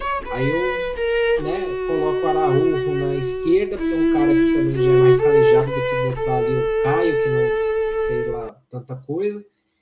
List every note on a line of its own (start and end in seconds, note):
0.00 0.22 C#5
0.25 0.96 B4
0.96 1.40 A#4
1.40 3.76 F#4
3.78 4.73 E4
4.75 5.18 F#4
5.18 5.66 A4
5.66 6.13 B4
6.16 8.49 A4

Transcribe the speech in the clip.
Aí eu né, coloco o Araújo na esquerda, porque é um cara que também já é mais calejado do que botar ali o Caio, que não fez lá tanta coisa,